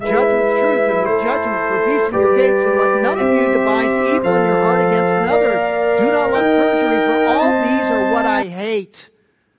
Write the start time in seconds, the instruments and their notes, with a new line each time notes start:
0.00 tuba G#3, trombone E4, horn B4, trumpet E5
1.05 tuba A3, horn A4, trumpet C5
2.12 tuba G3, trombone G4, horn B4, trumpet D5
3.15 tuba C4, horn C5, trumpet E5
4.23 tuba F3, trombone A4, trumpet F5
5.27 tuba A#3, trombone A#4, horn D5
6.33 tuba D#4, horn D#5, trumpet G5
7.39 tuba C4, trombone C5, trumpet A5